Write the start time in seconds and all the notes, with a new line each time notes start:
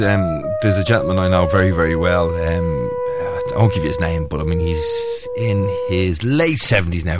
0.00 E5
0.42 D#5
0.86 C#5
1.70 B4
4.34 A#4
5.22 B4